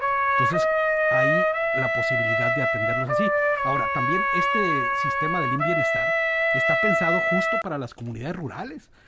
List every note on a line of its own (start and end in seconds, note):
0.00 0.51 C#5
0.52 1.53 D#5
1.53 3.06 E5
3.08 3.56 D5
3.56 5.59 C#5
5.59 7.62 E5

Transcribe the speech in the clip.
Entonces, hay la posibilidad de atenderlos así. Ahora, también este sistema del bienestar está pensado justo para las comunidades rurales,